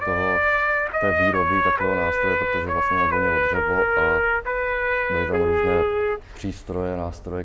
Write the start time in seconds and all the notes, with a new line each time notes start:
0.00 D5
0.93 D#5
1.33 C#5
1.79 B4
2.67 C#5
3.11 B4
3.54 A#4
4.45 B4
5.32 G#4